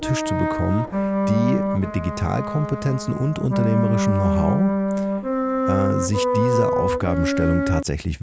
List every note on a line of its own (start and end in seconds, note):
0.00 0.87 D#4
0.91 1.78 G3
1.81 3.49 G#3
3.49 5.21 G3
5.21 6.08 C4
6.11 6.98 B3
7.01 7.83 C#4